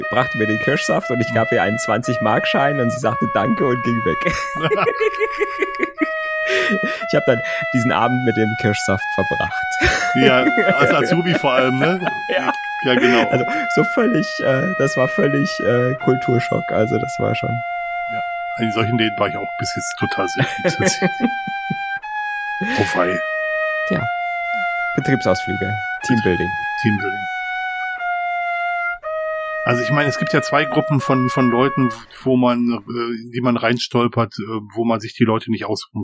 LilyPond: \new Staff \with { instrumentName = "trumpet" } { \time 4/4 \tempo 4 = 60 dis''4 e''4 dis''4 cis''4~ | cis''2 dis''4 e''4 | fis''4 gis''8 fis''8 f''4 fis''4 | gis''4 f''4 dis''2 |
f''1 | g''2 gis''4 dis''4 | f''4 fis''4 gis''4 fis''4 | f''4 dis''2 cis''4 | }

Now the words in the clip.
brachte mir den Kirschsaft und ich gab ihr einen 20-Mark-Schein und sie sagte Danke und ging weg. ich habe dann diesen Abend mit dem Kirschsaft verbracht. Ja, als Azubi vor allem, ne? Ja, ja genau. Also so völlig, äh, das war völlig äh, Kulturschock. Also das war schon. Ja, in solchen Läden war ich auch bis jetzt total selten. oh wei. Ja, Betriebsausflüge, Teambuilding. Teambuilding. Also ich meine, es gibt ja zwei Gruppen von von Leuten, wo man, äh, in die man reinstolpert, äh, wo man sich die Leute nicht aussuchen